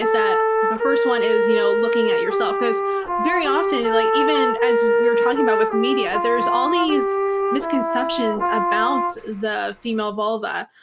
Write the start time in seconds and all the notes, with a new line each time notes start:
0.00 A4
0.79 A#4
2.29 G4
3.07 F4
3.44 G4
3.82 A4
4.58 A#4
5.34 A4
5.70 G4
6.13 F4
6.88 G4
7.61 E4
8.40 F4